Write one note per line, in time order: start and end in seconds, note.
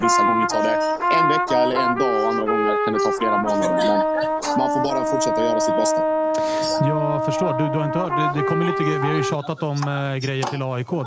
0.01 0.50 F4
0.50 0.99 D#4
1.00 1.48 F4
1.48 1.72 D#4
1.74 1.96 F4
1.96 2.45 G4
2.46 2.94 G#4
2.94 3.18 G4
3.19 3.44 F4
3.44 4.42 D#4
4.43 4.88 D4
4.88 8.08 D#4
8.09 8.34 F4
8.37 9.35 G4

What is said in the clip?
Vissa gånger tar det en vecka eller en dag och andra gånger kan det ta flera månader. Men man får bara fortsätta göra sitt bästa. Jag förstår. Du, du har inte hört? Det, det kommer lite, vi har ju tjatat om äh, grejer till AIK.